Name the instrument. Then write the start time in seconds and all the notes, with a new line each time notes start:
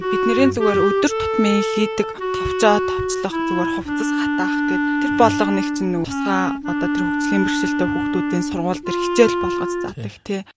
clarinet
0.00 F#4
0.57 G4
1.06 A4
2.17 F#4
3.28 E4
3.84 D4
6.06 C#4
6.61 D4
8.82 F4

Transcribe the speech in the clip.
Бидний зүгээр өдөр тутмын хийдэг товчоо товчлох зүгээр хувцас хатаах гэд тэр болгоныг чинь тусгай одоо тэр хөгжлийн бэрхшээлтэй хүүхдүүдийн сургууль дээр хичээл болгож заадаг те.